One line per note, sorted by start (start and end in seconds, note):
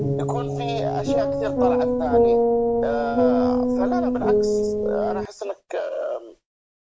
0.00 1.05 C#3
1.05 1.56 C#4
1.56 2.09 B3
2.10 3.15 A#3
3.15 4.20 B3
4.22 5.25 G#3